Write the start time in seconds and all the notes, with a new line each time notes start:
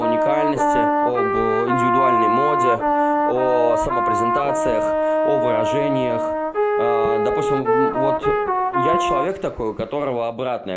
0.00 D#4
0.57 D4
1.14 G4
1.67 F4
2.79 D4
3.35 D#4
3.88 F4
4.47 D#4
6.54 G#4
7.64 A4
7.93 D#4
8.22 G#4
8.47 F#4
8.73 F4